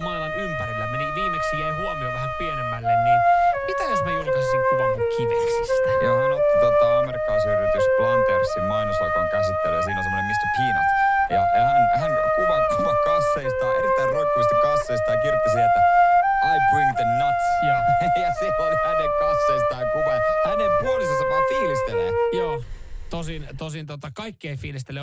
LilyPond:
\new Staff \with { instrumentName = "flute" } { \time 4/4 \tempo 4 = 85 dis''1 | f''4 cis''4 c''4 ais'4 | c''4 d''4 dis''4 c''4 | dis''2 gis''4 g''4 |
f''4 dis''4 d''4 c''4 | d''4 dis''4 f''4 g''4 | f''2 dis''4 d''4 | dis''4 d''8 c''4. ais'4 | }